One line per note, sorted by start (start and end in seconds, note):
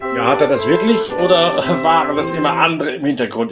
0.00 0.28 C4
0.00 0.27 C4
0.00 0.53 G4
0.00 0.27 E5
0.27 0.53 B3
0.27 0.56 D4
0.27 0.52 D5
0.52 1.07 A3
0.52 1.08 E4
0.52 1.08 A4
0.52 1.07 C5
1.08 1.60 B3
1.08 1.61 D4
1.08 2.67 G4
1.08 1.63 D5
1.60 2.14 C4
1.60 2.67 C4
1.60 2.15 E5
2.15 2.67 E3
2.15 2.67 C5